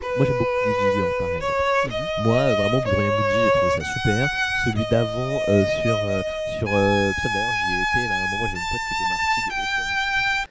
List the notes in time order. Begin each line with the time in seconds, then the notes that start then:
0.02 B4
1.40 C#5
1.90 D#5
2.85 C#5
3.80 F#5
4.75 D#5
6.65 G#5
8.55 A5
9.49 G5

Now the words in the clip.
Moi j'aime beaucoup Guy Digan par exemple. Mm-hmm. Moi vraiment Gloria Mundi j'ai trouvé ça super. Celui d'avant euh, sur euh, sur euh, putain d'ailleurs j'y ai été là à un moment j'ai une pote qui est de Martigues et dans merde